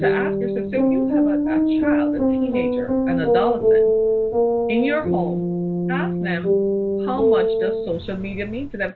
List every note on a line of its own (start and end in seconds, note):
0.00 0.71 G3
0.76 1.09 C4
1.09 1.45 D4
1.45 1.81 D#4
1.81 2.17 D4
2.18 2.51 C4
2.51 2.87 B3
2.87 3.23 C4
3.24 3.59 A#3
3.61 4.32 A3
4.32 5.03 A#3
5.04 6.43 F3
6.43 7.15 G3
7.17 7.88 A3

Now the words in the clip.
to ask yourself so if you have a, a child, a teenager, an adolescent in your home, ask them how much does social media mean to them?